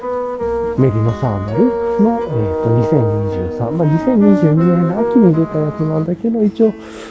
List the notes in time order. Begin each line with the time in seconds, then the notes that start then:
0.00 B3
0.37 A#3
0.75 G#3
1.52 A#3
2.27 D#3
3.80 D#4
4.18 D4
4.55 C4
4.95 A#3
5.30 G#3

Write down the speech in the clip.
メリノサーマルの、えっ、と、2023、まあ、2022年の秋に出たやつなんだけど、一応、